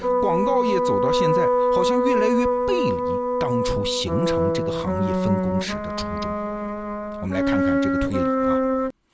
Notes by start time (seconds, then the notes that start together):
0.00 B3
4.05 E3
4.84 F#3
5.67 G#3
7.28 C#4
8.11 C4